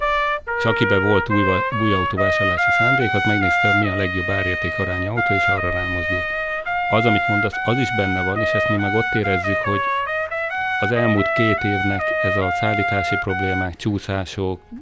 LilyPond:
\new Staff \with { instrumentName = "trumpet" } { \time 4/4 \tempo 4 = 140 d''4 ais'2 c''4 | cis''4 dis''4 f''4 fis''4 | f''4 dis''2. | f''4 dis''2~ dis''8 f''8~ |
f''4. fis''2 dis''8~ | dis''8 fis''4 f''8 dis''8 cis''4 dis''8 | e''8 fis''4 dis''8 e''4 fis''4 | dis''4 f''2 fis''4 | }